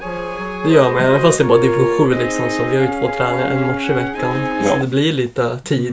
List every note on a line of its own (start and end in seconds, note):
0.00 0.38 F3
0.00 1.04 G#4
0.00 0.69 C#5
0.00 0.69 G#5
0.38 0.72 F#3
0.69 1.38 G#3
0.69 1.38 C5
0.69 1.41 D#5
1.06 1.39 F#4
1.38 2.07 A#3
1.38 2.08 F4
1.38 2.12 A#4
1.38 2.08 C#5
2.08 2.77 C4
2.08 2.77 D#4
2.08 4.84 G#4
2.08 2.77 D#5
2.77 4.13 C#4
2.77 4.15 C#4
2.77 3.81 F5
3.82 4.14 F#5
4.13 4.84 C4
4.13 4.82 D#4
4.13 4.83 G#5